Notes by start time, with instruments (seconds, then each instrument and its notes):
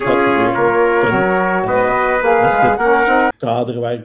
0.00 bassoon C#4, saxophone F4, trumpet G#4, flute C#5
0.54 bassoon A#3, trumpet A#4
1.07 bassoon F#3, saxophone F#4
1.65 bassoon B3, trumpet B4, flute D#5
2.22 bassoon A#3, saxophone G#4, flute F5
2.52 bassoon G#3
2.75 bassoon A#3, saxophone C#4, trumpet A#4, flute F#5
3.06 bassoon C4, saxophone D#4